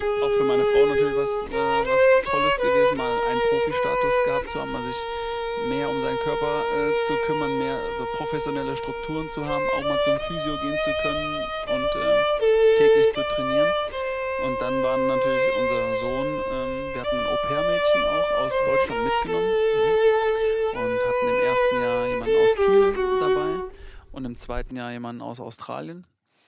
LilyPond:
\new Staff \with { instrumentName = "violin" } { \time 4/4 \tempo 4 = 81 gis'2 ais'8 c''8 cis''8 b'8 | ais'4 b'4 ais'2~ | ais'1~ | ais'8. c''8 d''8 dis''2 d''16~ |
d''8. a'4 d''4 c''4~ c''16~ | c''2. d''4~ | d''4 c''8 ais'8 a'2 | b'2 a'8 g'8 fis'4 | }